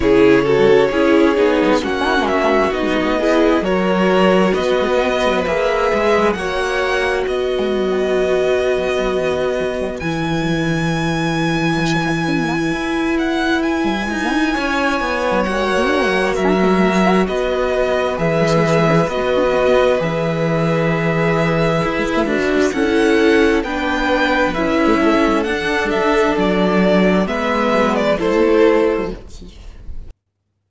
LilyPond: <<
  \new Staff \with { instrumentName = "violin" } { \time 4/4 \tempo 4 = 66 cis''2 fis''8 e''8 dis''4 | cis''4 dis''4 e''4 fis''4 | dis''2. gis''4~ | gis''2~ gis''8 fis''8 gis''4~ |
gis''4 fis''4 e''4 dis''4 | e''4 dis''4 e''2~ | e''4 fis''4 g''4 e''4 | fis''8 e''8 d''4 e''8. d''16 c''4 | }
  \new Staff \with { instrumentName = "violin" } { \time 4/4 gis'8 a'8 gis'4 fis'4. gis'8 | ais'4 b'2 cis''4 | b'1~ | b'1 |
cis''2 ais'4 b'4~ | b'1~ | b'4 a'4 b'4. a'8~ | a'2 b'4 a'4 | }
  \new Staff \with { instrumentName = "viola" } { \time 4/4 e'8 fis'8 e'8 dis'8 cis'4 dis'8 e'8 | fis'2 gis'4 fis'4~ | fis'2. e'4~ | e'1~ |
e'4 fis'2. | gis'4 fis'4 gis'2~ | gis'8 fis'8 e'4 d'4 e'4 | d'2 b4 e'4 | }
  \new Staff \with { instrumentName = "cello" } { \time 4/4 cis4 cis'8 b8 ais4 b4 | fis4 b4 ais8 gis8 ais4 | b2. e4~ | e2 e'4. dis'8 |
cis'8 b8 ais4 fis4 b4 | e4 b4 e2 | e'8 d'8 cis'4 b4 cis'4 | d'4 fis4 gis4 a4 | }
>>